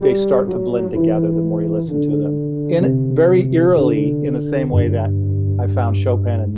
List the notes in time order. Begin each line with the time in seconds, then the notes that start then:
0.00 G3
0.47 F#3
0.94 E3
1.87 D3
2.78 C3
3.75 D3
4.71 G2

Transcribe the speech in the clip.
they start to blend together the more you listen to them. In very eerily, in the same way that I found Chopin and